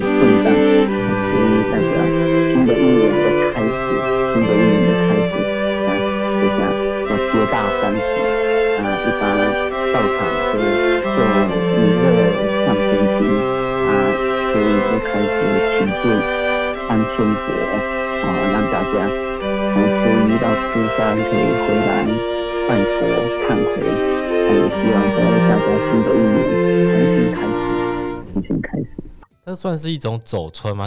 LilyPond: <<
  \new Staff \with { instrumentName = "violin" } { \time 4/4 \tempo 4 = 68 g'8 a'8 b'4 c''4 d''4 | e''4 d''2. | e''4 f''4 g''4 e''4 | f''8 e''8 d''2 e''4~ |
e''4 f''4 g''4 e''4~ | e''2 d''4 e''4 | f''4 d''2 dis''4 | d''4 c''2 ais'4 | }
  \new Staff \with { instrumentName = "violin" } { \time 4/4 d'4 g'2 a'8 b'8 | c''2 b'2 | c''2 d''4 c''4~ | c''2 b'4 c''4~ |
c''2 d''4 c''4~ | c''2 b'4 c''4~ | c''4 ais'4. gis'8 g'8 a'8 | ais'2 a'4 f'4 | }
  \new Staff \with { instrumentName = "viola" } { \time 4/4 b8 c'8 d'4 e'4 f'4 | g'4 a'4 g'2~ | g'4 a'4 g'2 | f'8 g'8 a'4 g'2~ |
g'4 a'4 g'2~ | g'1 | f'2. dis'8 f'8 | g'2 f'8 dis'8 d'4 | }
  \new Staff \with { instrumentName = "cello" } { \time 4/4 g2 e4 d4 | c4 f4 g2 | c'8 b8 a4 b4 c'8 b8 | a8 g8 f4 g4 c4 |
c'8 b8 a4 b4 c'4~ | c'2 g4 c'8 ais8 | a4 ais2 c'4 | g8 f8 dis8 c8 f4 ais,4 | }
>>